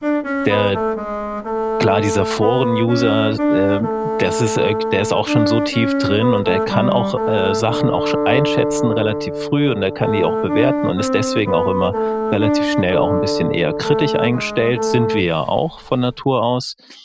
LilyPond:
\new Staff \with { instrumentName = "bassoon" } { \time 4/4 \tempo 4 = 126 d'8 cis'8 b8 a8 gis4 a4~ | a4 b4 cis'4 d'4 | a2. d'4 | cis'4 b8 a8 g4 a4 |
d1~ | d4 a4 d'4 c'4 | b4 a4 d'4 d4~ | d4 a4 gis4 a4 | }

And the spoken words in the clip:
der, klar, dieser Foren-User, äh, das ist, äh, der ist auch schon so tief drin und er kann auch äh, Sachen auch einschätzen relativ früh und er kann die auch bewerten und ist deswegen auch immer relativ schnell auch ein bisschen eher kritisch eingestellt. Sind wir ja auch von Natur aus.